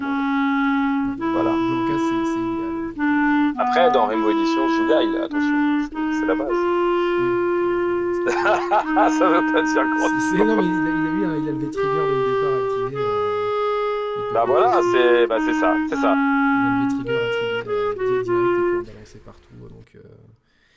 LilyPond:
\new Staff \with { instrumentName = "clarinet" } { \time 4/4 \tempo 4 = 102 cis'2 e'2~ | e'4 d'4 b4 e'4~ | e'4 d'4 dis'4 f'4~ | f'2. dis'4~ |
dis'1 | g'2 gis'2~ | gis'8 fis'8 f'4 dis'4 cis'4~ | cis'4 ais'4 gis'8 fis'8 f'4 | }